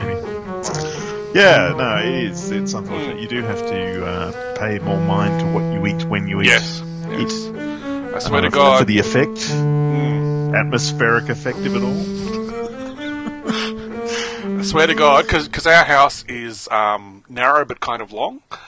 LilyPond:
\new Staff \with { instrumentName = "double bass" } { \time 4/4 \tempo 4 = 125 ais8 gis8 fis8 dis8 gis4 cis8 dis8 | f4 g4 gis4 ais4~ | ais4 b4 e2~ | e2~ e8. a4 d'16~ |
d'16 cis'8 b8 a8 g4 a4 d16~ | d1 | g4. a8 ais8 c'8 d'4 | a4 ais4 g4 a4 | }